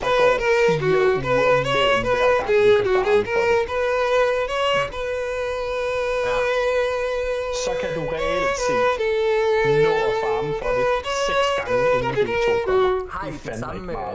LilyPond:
\new Staff \with { instrumentName = "violin" } { \time 4/4 \tempo 4 = 147 b'4 ais'4 fis'4 b'4 | cis''4 b'4 gis'4 fis'8 gis'8 | ais'4 b'2 cis''4 | b'1~ |
b'1 | cis''4 b'4 a'2~ | a'2 b'4 cis''4~ | cis''8 b'4 ais'16 gis'16 ais'4 fis'4 | }